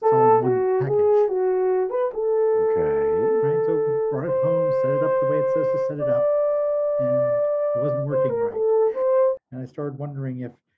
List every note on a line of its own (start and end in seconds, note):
0.01 0.43 A4
0.43 0.85 F#4
0.86 1.28 G#4
1.28 1.90 F#4
1.90 2.11 B4
2.13 4.25 A4
4.25 5.95 C5
5.98 8.10 D5
8.10 8.29 C5
8.29 8.51 A#4
8.52 8.94 A4
8.94 9.36 C5